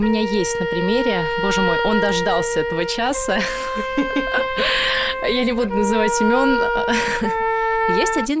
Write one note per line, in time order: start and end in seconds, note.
0.01 3.11 A#4
3.12 5.69 C5
5.69 7.22 A#4
7.22 8.25 A4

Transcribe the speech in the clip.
меня есть на примере, боже мой, он дождался этого часа. Я не буду называть имен. Есть один